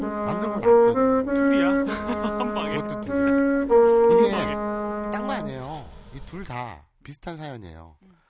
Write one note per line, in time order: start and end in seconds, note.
0.00 0.61 G#3
0.63 0.93 A#3
0.93 1.23 C4
1.25 1.85 C#4
1.85 3.06 G#3
3.06 3.67 C#4
3.68 4.29 A#3
4.30 5.51 G#3